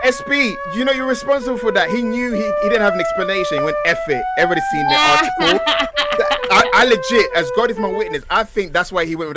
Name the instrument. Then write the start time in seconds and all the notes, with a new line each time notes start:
flute
0.00 C#5
1.39 B4
2.30 D5
2.74 E5
3.20 D5
3.86 E5
4.09 F#5
4.54 G5
4.99 F#5
5.45 E5
5.93 D5
6.38 B4
6.85 C5
7.28 B4
7.75 A4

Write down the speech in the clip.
SP, you know you're responsible for that. He knew he, he didn't have an explanation. He went F it. Everybody seen the article. I, I legit, as God is my witness, I think that's why he went with